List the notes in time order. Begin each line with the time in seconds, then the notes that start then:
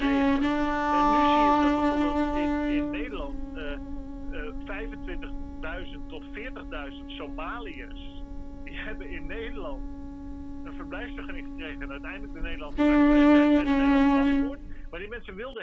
0.00 C#4
0.41 D4
3.03 C#4
12.77 D4
13.64 C#4